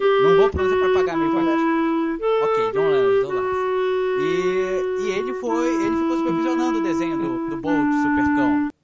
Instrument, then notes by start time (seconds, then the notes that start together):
clarinet
0.00 G4
0.54 F#4
1.10 E4
2.19 A4
2.72 G4
3.26 F#4
5.46 E4
7.63 D4